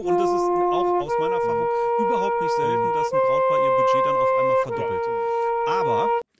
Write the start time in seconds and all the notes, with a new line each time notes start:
0.00 F4
1.05 A#4
3.10 C5
4.67 A#4